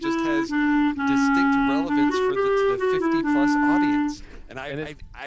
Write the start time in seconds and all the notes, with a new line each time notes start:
0.00 E4
0.48 D4
0.95 C#4
1.87 D4
2.09 F#4
2.33 G4
2.78 F#4
3.00 E4
3.22 D4